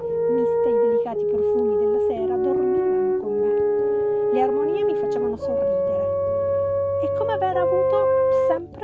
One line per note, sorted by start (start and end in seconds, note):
0.00 1.07 A#4
1.11 2.16 G#4
2.16 3.22 F#4
3.22 5.36 G#4
5.39 7.51 C#5
7.51 8.58 C5